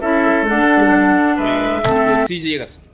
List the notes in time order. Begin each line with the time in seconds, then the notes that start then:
0.00 C#4 E4 A4 E5
0.45 D4 F#5
1.36 G#3 B4 E5
1.82 A3 C4 A4